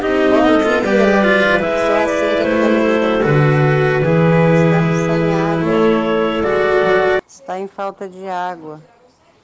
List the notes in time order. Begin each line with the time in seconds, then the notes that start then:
0.00 C4 D#4 G4 D#5
0.44 A4
0.62 F4
0.82 G3 G4 B4 D5
1.24 F4
1.59 G#3 E4 E5
2.04 D5
2.42 A3 C5
2.82 A4
3.22 D3 F#4 B4
4.02 E3 E4 G#4
5.61 A3 A4 C#5
6.42 G#3 F#4 D5
6.83 F#3